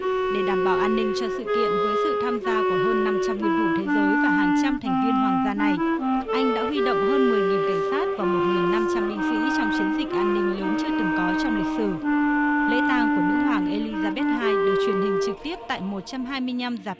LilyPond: \new Staff \with { instrumentName = "clarinet" } { \time 4/4 \tempo 4 = 125 fis'2. gis'4~ | gis'4 fis'2 e'4 | d'2 c'4. d'8 | e'8 c'8 a'4 g'2~ |
g'4 f'2 dis'4~ | dis'4 f'4 dis'2~ | dis'4 d'2.~ | d'4 dis'8 d'8 g'2 | }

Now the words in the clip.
Để đảm bảo an ninh cho sự kiện với sự tham gia của hơn 500 nguyên thủ thế giới và hàng trăm thành viên hoàng gia này, anh đã huy động hơn 10.000 cảnh sát và 1.500 binh sĩ trong chiến dịch an ninh lớn chưa từng có trong lịch sử. Lễ tang của nữ hoàng Elizabeth II được truyền hình trực tiếp tại 125 dạp